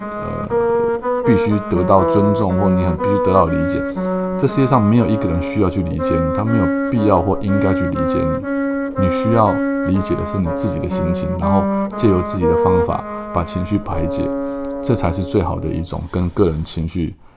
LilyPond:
\new Staff \with { instrumentName = "bassoon" } { \time 4/4 \tempo 4 = 121 gis4 ais4 b8 ais8 gis8 fis8 | e4 fis4 b4 cis'4 | fis4 gis4 cis2 | c'4 cis'4 cis4 cis'4 |
c'4 cis'4 c'4 cis'4 | gis4 cis4 fis4 g4 | gis4 ais4 gis2 | cis1 | }